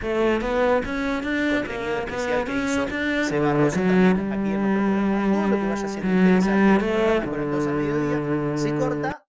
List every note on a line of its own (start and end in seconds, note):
0.02 0.41 A3
0.41 0.82 B3
0.85 1.23 C#4
1.23 1.64 D4
1.66 2.07 A#3
2.09 2.46 B3
2.46 2.88 C#4
2.90 3.30 D4
3.30 3.72 D3
3.74 4.15 F#3
4.15 6.01 G3
6.02 6.43 F#3
6.43 6.80 G3
6.80 7.21 A3
7.24 9.11 D3